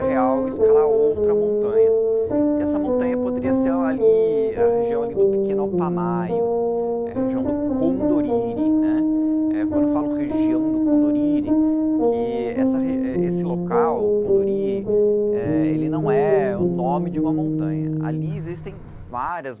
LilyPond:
\new Staff \with { instrumentName = "tuba" } { \time 4/4 \tempo 4 = 105 c'4 a4 gis4 a4 | d'4 b4 c'4 a4 | ais4 g4 f4 ais4~ | ais8 c'8 d'8 c'8 d'8 ais8 dis'4~ |
dis'4 d'4 dis'4 d'4 | dis'4 ais4 c'4 f4 | ais8 gis8 g4 gis4 dis4 | gis8 g8 f4 dis2 | }